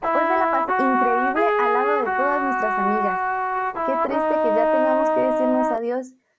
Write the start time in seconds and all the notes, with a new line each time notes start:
0.03 E4
0.68 F#4
1.35 G#4
2.05 F#4
3.75 E4
4.09 D#4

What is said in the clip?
Hoy me la pasé increíble al lado de todas nuestras amigas. Qué triste que ya tengamos que decirnos adiós,